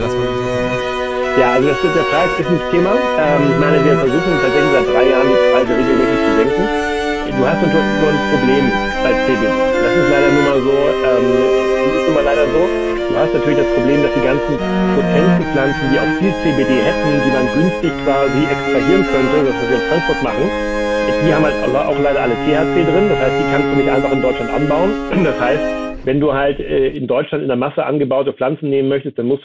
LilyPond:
<<
  \new Staff \with { instrumentName = "violin" } { \time 4/4 \tempo 4 = 74 dis''4. e''8 fis''4 dis''4 | e''4 fis''4 d''4 e''4 | fis''4 g''2. | f''4 dis''2. |
d''2 dis''4 g''4 | gis''2 f''2 | g''4 gis''2 f''4~ | f''2. dis''4 | }
  \new Staff \with { instrumentName = "violin" } { \time 4/4 b'2 cis''4 b'4~ | b'4 cis''4 b'4 a'4~ | a'4 b'2 c''4~ | c''8 b'8 c''2. |
ais'1 | c''2 gis'2 | ais'4 c''2 gis'4~ | gis'1 | }
  \new Staff \with { instrumentName = "viola" } { \time 4/4 fis'1 | g'4 fis'2 e'4 | d'2. dis'4 | f'4 g'2 f'4~ |
f'2 ais4 dis'4~ | dis'2 cis'2~ | cis'4 dis'2 cis'4~ | cis'2. dis'4 | }
  \new Staff \with { instrumentName = "cello" } { \time 4/4 b,4 b4 ais4 b4 | e4 ais4 b4 cis'4 | d'4 g2 c'4 | d'4 c'2 a4 |
ais2 fis8 f8 dis4 | gis2 cis4 cis'8 c'8 | ais4 gis2 cis4~ | cis2 cis'4 c'4 | }
>>